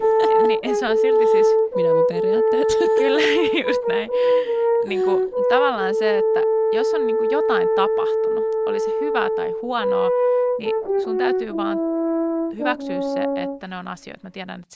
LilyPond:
\new Staff \with { instrumentName = "horn" } { \time 4/4 \tempo 4 = 141 a'4. gis'8 a'2 | b'4 a'2.~ | a'8 b'8 ais'8 b'4 ais'4 fis'8~ | fis'8 b'4 a'2~ a'8~ |
a'1~ | a'2. b'4~ | b'4 a'8 g'8 fis'4 e'4~ | e'4. d'8 cis'2 | }